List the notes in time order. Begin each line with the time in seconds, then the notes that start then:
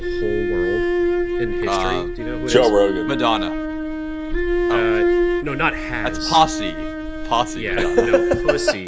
0.00 F4
2.17 D#4
4.33 F4
5.45 D#4
7.64 F4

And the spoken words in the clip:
whole world in history. Uh, Do you know who it Joe is? Rogan. Madonna. oh. Uh, no, not has. That's posse. Posse. Yeah, Madonna. no pussy.